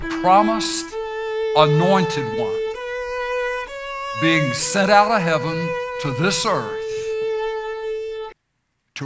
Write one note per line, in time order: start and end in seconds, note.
0.02 0.90 E4
0.90 2.74 A4
2.74 3.66 B4
3.67 4.59 C#5
4.61 6.46 B4
6.46 8.31 A4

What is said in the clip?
promised, anointed one. being sent out of heaven to this earth to